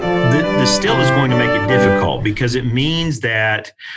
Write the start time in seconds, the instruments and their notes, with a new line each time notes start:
0.00 double bass F3, horn F4, oboe A4, violin D5
0.24 horn E4
0.42 double bass G3, horn D4, oboe B4
0.84 double bass C3, horn E4, oboe G4, violin C5
1.25 double bass F#3, horn D4, oboe A4, violin D5
1.68 double bass G3, oboe G4, violin B4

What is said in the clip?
the, this still is going to make it difficult because it means that